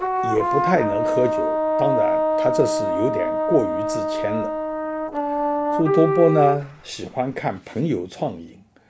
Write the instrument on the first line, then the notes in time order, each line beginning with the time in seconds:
trombone
0.00 F#4
0.38 F4
0.76 D#4
5.12 D4
5.85 G4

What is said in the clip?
也不太能喝酒。当然，他这是有点过于自谦了。苏东坡呢，喜欢看朋友畅饮。